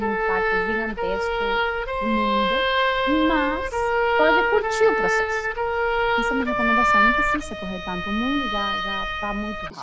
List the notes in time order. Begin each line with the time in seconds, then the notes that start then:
0.00 A4
0.97 A#4
1.86 C5
3.71 A#4
4.62 A4
5.56 A#4
6.45 D5
7.39 D#5